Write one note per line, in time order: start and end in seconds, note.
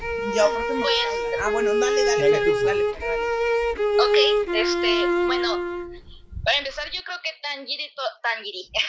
0.00 1.44 A#4
1.44 2.94 G#4
3.00 3.75 A#4
3.76 4.47 G#4
4.47 5.97 F4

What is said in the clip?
Yo, porque me Pues- gusta hablar. Ah, bueno, dale, dale, Dale Fer. tú, Fer. Dale, Fer, dale. Ok, este, bueno, para empezar yo creo que Tangirito, Tangiri,